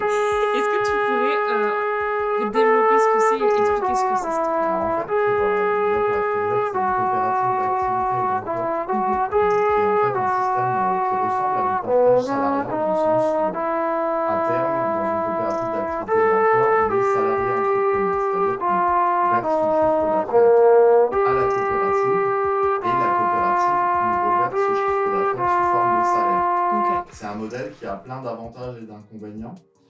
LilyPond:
\new Staff \with { instrumentName = "trombone" } { \time 4/4 \tempo 4 = 71 gis'2. a'4 | gis'8 fis'8 e'4 gis'2 | fis'2 e'8 fis'8 gis'4 | fis'2 b8 cis'8 dis'4 |
e'2. a'4 | g'2 f'4 dis'4 | ais4 g'2 f'4~ | f'4 g'4 f'2 | }